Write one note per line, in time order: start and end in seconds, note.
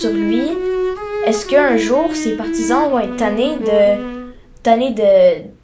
0.00 0.48 E4
0.49 0.96 F#4
0.96 1.44 G#4
1.44 1.68 F#4
1.68 1.92 E4
1.93 2.41 D#4
2.42 2.89 E4
2.89 3.60 B3
3.60 3.84 A3
3.84 4.32 B3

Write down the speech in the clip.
sur lui, est-ce qu'un jour, ses partisans vont être tannés de, tannés de,